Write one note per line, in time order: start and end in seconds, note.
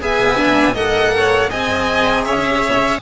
0.00 0.75 B3
0.00 0.36 G#4
0.00 0.73 E5
0.00 0.76 G#5
0.36 0.74 D4
0.73 1.50 A#3
0.73 1.49 A4
0.73 1.11 D#5
0.73 1.50 F#5
1.16 1.50 C#5
1.49 2.25 C4
1.49 2.99 G#4
1.49 2.25 D#5
1.49 2.24 G#5
2.24 2.99 C#4
2.24 2.99 C#5
2.24 2.99 E5